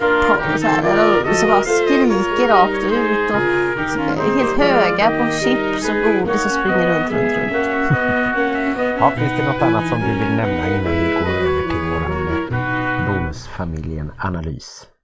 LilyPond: <<
  \new Staff \with { instrumentName = "trumpet" } { \time 4/4 \tempo 4 = 144 ais'4. c''8 d''4 dis''4 | f''8 dis''8 cis''4 dis''8 cis''8 c''4 | ais'2 c''4 d''4 | dis''2 b'4 cis''4 |
dis''4 e''2 dis''4 | fis''8 e''8 dis''8 e''8 fis''4 gis''4~ | gis''4 fis''4 e''4 dis''8 cis''8~ | cis''2 b'2 | }
  \new Staff \with { instrumentName = "oboe" } { \time 4/4 f'4 g'8 a'8 ais'4 a'8 ais'8 | c''4 ais'2 gis'4~ | gis'4 g'8 f'8 dis'4 f'4 | g'4 ais'4 gis'4 fis'4~ |
fis'4 gis'4 fis'2~ | fis'2 b'2 | ais'4 b'2.~ | b'4 ais'4 fis'2 | }
  \new Staff \with { instrumentName = "viola" } { \time 4/4 d'4 dis'4 f'4 fis'4 | f'2 dis'2 | f'4 dis'8 cis'8 c'8 ais8 gis4 | ais4 dis'4. e'8 dis'8 cis'8 |
b2 cis'4 b4 | cis'4 b8 cis'8 dis'4 e'8 dis'8 | cis'4 dis'4 e'4 fis'4 | gis'4 fis'8 e'8 dis'2 | }
  \new Staff \with { instrumentName = "tuba" } { \time 4/4 ais4 dis4 ais4 f8 ais8 | a4 ais8 gis8 g4 gis4 | cis4 dis4 gis8 g8 f4 | dis4 g4 gis4 ais4 |
b4 gis4 ais4 b4 | ais4 b4 b,4 e4 | fis4 b8 ais8 gis4 fis4 | e4 fis4 b,2 | }
>>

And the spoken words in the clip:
på, så här, liksom bara skriker rakt ut och helt höga på chips och godis och springer runt, runt, runt. ja, finns det något annat som du vill nämna innan vi går över till våran eh, bonusfamiljen-analys?